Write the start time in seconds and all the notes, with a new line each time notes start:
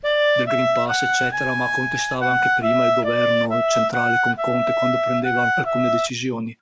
0.03 D5
0.45 E5
0.88 F#5
1.31 G#5
2.20 F#5
2.61 E5
3.04 D5
3.49 E5
3.92 F#5
4.37 E5
5.23 F#5
5.65 E5